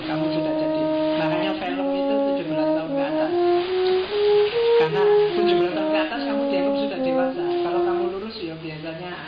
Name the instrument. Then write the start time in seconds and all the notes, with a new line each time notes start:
horn
0.00 D#4
1.65 C#4
2.43 D#4
2.86 C#4
3.06 D#4
3.27 F4
3.64 F#4
4.08 G#4
4.52 A#4
4.89 G#4
5.29 F4
5.69 D#4
6.14 C#4
6.94 C4
7.34 F4